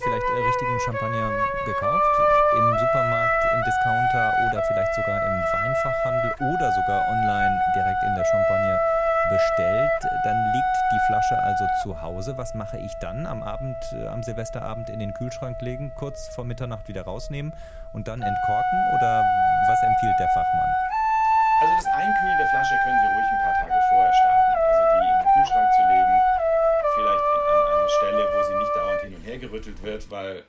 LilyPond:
\new Staff \with { instrumentName = "flute" } { \time 4/4 \tempo 4 = 66 b'4 cis''4 d''4 e''4 | fis''4 e''2 fis''4~ | fis''4 e''2 fis''4~ | fis''4 e''2.~ |
e''1 | fis''2. a''4 | g''2 fis''4 e''8 fis''16 g''16 | fis''4 e''8 d''2~ d''8 | }